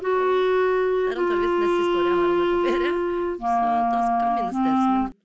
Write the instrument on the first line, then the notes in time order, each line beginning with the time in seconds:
clarinet
0.00 F#4
1.14 F4
3.39 A#3
4.51 C4